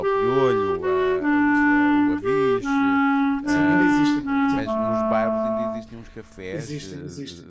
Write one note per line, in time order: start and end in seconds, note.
0.00 0.79 G4
0.79 1.19 F#4
1.19 2.20 D4
2.21 2.61 G4
2.61 3.41 C#4
3.42 4.22 D4
4.22 4.62 C#4
4.63 5.84 A3